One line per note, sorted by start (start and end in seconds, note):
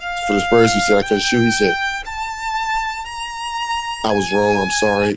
0.00 1.02 F5
1.02 2.03 G5
2.05 3.05 A5
3.05 4.06 A#5
4.09 5.10 G#5